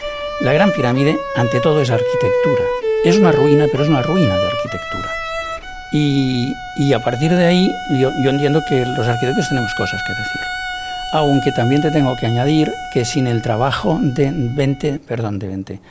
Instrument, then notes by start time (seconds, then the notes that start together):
violin
0.00 D5
0.95 C#5
1.88 B4
2.81 A4
3.75 D5
4.66 E5
5.62 F#5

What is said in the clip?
la Gran Pirámide ante todo es arquitectura. Es una ruina, pero es una ruina de arquitectura. Y, a partir de ahí yo, entiendo que los arquitectos tenemos cosas que decir. Aunque también te tengo que añadir que sin el trabajo de 20, perdón, de 20,